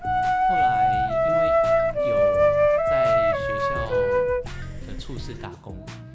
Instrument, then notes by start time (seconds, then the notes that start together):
flute
0.00 F#5
1.08 E5
1.94 D5
2.77 E5
3.32 C#5
3.89 B4